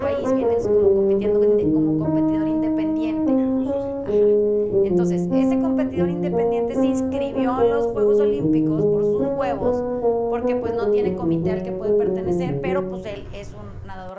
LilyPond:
\new Staff \with { instrumentName = "tuba" } { \time 4/4 \tempo 4 = 147 cis'8 c'8 ais8 gis8 g4 gis4 | dis4 dis'2. | c'4 cis'4 gis4. g8 | f4 c'4. f4 ais8~ |
ais8 c'4 cis'8 c'8 ais4 gis8~ | gis8 dis4 gis4 cis'4 b8~ | b8 ais4 b8 ais8 gis8 fis8 e8 | fis4 gis8 fis8 f8 cis8 fis4 | }